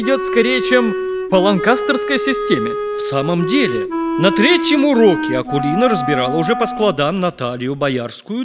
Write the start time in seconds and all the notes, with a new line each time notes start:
0.00 F#4
1.29 D#4
1.55 G#4
3.36 F#4
3.87 E4
4.89 D#4
5.44 B3